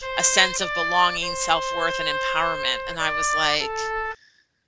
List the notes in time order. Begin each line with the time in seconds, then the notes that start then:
0.01 C5
0.59 D5
1.21 C5
2.97 D5
3.59 A4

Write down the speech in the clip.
a sense of belonging, self worth, and empowerment. And I was like,